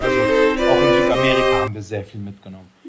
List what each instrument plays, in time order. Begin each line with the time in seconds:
0.01 cello C4, viola D#4, violin G4 C5
0.28 violin A4
0.56 viola F4, violin B4 D5
1.09 viola G4, violin C5 D#5